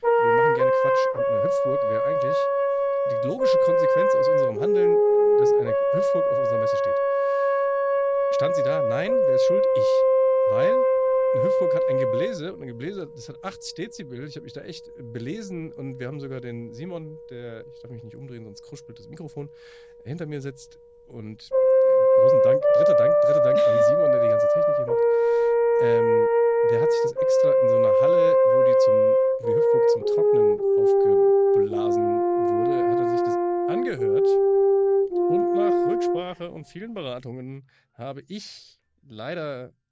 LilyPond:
\new Staff \with { instrumentName = "horn" } { \time 4/4 \tempo 4 = 53 ais'8 c''8 cis''2 c''4 | gis'4 cis''2. | c''2. ais'4~ | ais'1~ |
ais'2. c''4 | d''2 ais'2 | c''2 ais'8 gis'8 g'4 | f'2 g'4 f'4 | }